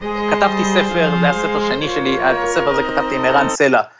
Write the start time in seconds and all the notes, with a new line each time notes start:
0.00 G#3 G#4 C5 D#5
0.44 G3
0.88 F3 F5
1.34 G#3
1.75 A#3 F4 C#5
2.21 A#4
2.68 C4 D#4 D#5
3.16 A4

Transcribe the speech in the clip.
כתבתי ספר, זה היה ספר שני שלי, את הספר הזה כתבתי עם ערן סלע,